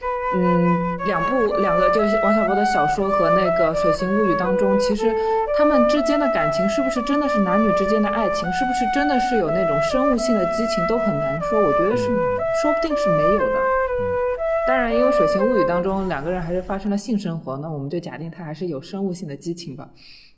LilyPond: \new Staff \with { instrumentName = "flute" } { \time 4/4 \tempo 4 = 121 b'2 cis''4 d''4 | e''4 fis''4 d''4 e''8 d''8 | cis''4 b'4 a'4 d''4 | e''2 d''2~ |
d''4 fis''2 e''4 | d''8 e''2~ e''8 d''4 | b'4 e''4 d''4 c''4 | b'4 e''4 d''4 c''4 | }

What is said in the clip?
嗯，两部两个就是王小波的小说和那个《水形物语》当中，其实他们之间的感情是不是真的是男女之间的爱情，是不是真的是有那种生物性的激情，都很难说。我觉得是，说不定是没有的。嗯，当然，因为《水形物语》当中两个人还是发生了性生活，那我们就假定他还是有生物性的激情吧。